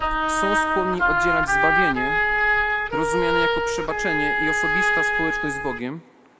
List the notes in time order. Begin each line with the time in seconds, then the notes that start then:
0.00 D#4
0.99 F4
1.46 G4
1.94 G#4
2.90 A#4
3.88 G#4